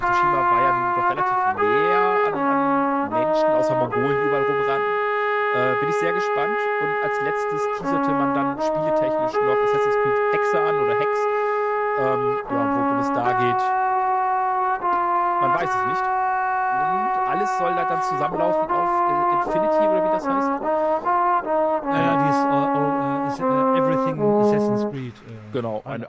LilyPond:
\new Staff \with { instrumentName = "trombone" } { \time 4/4 \tempo 4 = 77 f'4. fis'8 gis'4 cis'4 | dis'4 gis'2.~ | gis'2 cis'4 dis'4 | gis'1 |
cis'4 fis'2 f'4 | fis'2.~ fis'8 dis'8 | f'4 dis'4 cis'8 dis'8 f'8 dis'8 | cis'2 c'4 gis4 | }